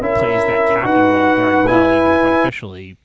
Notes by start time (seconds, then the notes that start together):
0.00 C#4 E4 A#4 E5
0.81 D#4 F#4 B4 F#5
1.66 E4 G#5